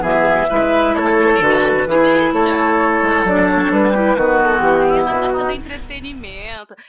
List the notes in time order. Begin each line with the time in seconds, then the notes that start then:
0.00 E3 B3 G#4 E5
0.49 G#3 E4 B4
0.95 A3 A4 C#5
1.39 D3 F#4 B4
1.85 E3 E4 G#4
2.32 A3 A4 C#5
3.02 G#3
3.23 F#3 D4 D5
3.50 C#5
3.70 G3 B4
3.93 E4 G4
4.16 D#3 B3 F#4
4.42 A4
4.59 E3 G4
4.88 E4
5.08 B2 F#4
5.32 D#4